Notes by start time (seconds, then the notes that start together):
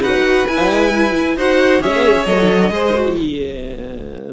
0.00 D#4 F#4 B4 F#5
0.47 E4 G#5
1.36 D#4 F#4 C5 F#5
1.80 C#4 G#4 C#5 E5
2.25 F#3 A4 D#5
2.70 G#3 G#4 C5
2.94 F#4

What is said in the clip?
videre. Um, det er jo sånn at i, eh,